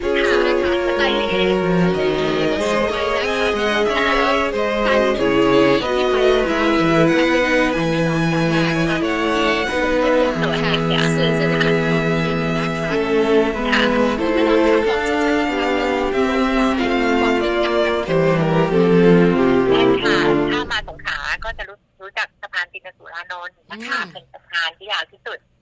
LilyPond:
<<
  \new Staff \with { instrumentName = "violin" } { \time 4/4 \tempo 4 = 93 cis''2. dis''4~ | dis''4 gis''8 fis''8 e''4 dis''4 | cis''4 dis''4 e''4 fis''4 | gis''2 fis''4. e''8~ |
e''1~ | e''2 c''4 f''4~ | f''4 e''4 f''4 d''4 | c''8 ais'8 a'4 g'4 f'4 | }
  \new Staff \with { instrumentName = "violin" } { \time 4/4 gis'4 ais'2. | c''8 cis''8 dis''4 cis''4 c''4 | gis'4 b'2.~ | b'4. cis''16 dis''16 cis''4 b'4 |
gis'1 | a'4 b'4 a'2 | g'2 f'2 | g'4. f'4 e'8 d'4 | }
  \new Staff \with { instrumentName = "viola" } { \time 4/4 f'2 fis'2 | gis'2.~ gis'8 fis'8 | e'4 fis'4 e'4. dis'8 | e'2. dis'4 |
b1 | cis'4 b4 e'4 d'4~ | d'4 c'2 ais4 | g4 c'4. ais8 a4 | }
  \new Staff \with { instrumentName = "cello" } { \time 4/4 cis'8 b8 ais8 gis8 fis8 f8 dis4 | gis8 ais8 c'8 gis8 cis'4 gis4 | cis4 b8 a8 gis8 e8 b4 | e2 a4 b4 |
e1 | a4 gis4 a4 d'4 | b4 c'4 a4 ais4 | e4 f4 c4 d4 | }
>>